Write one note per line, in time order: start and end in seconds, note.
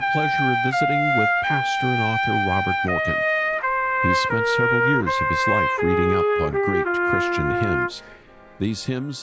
0.00 0.72 G5
0.72 1.43 F5
1.43 2.87 G5
2.87 3.59 D#5
3.62 4.29 C5
4.29 5.02 A#4
5.05 5.78 C5
5.78 6.50 G#4
6.53 6.85 G4
6.85 7.93 F4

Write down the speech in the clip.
pleasure of visiting with pastor and author Robert Morgan. He's spent several years of his life reading up on great Christian hymns. These hymns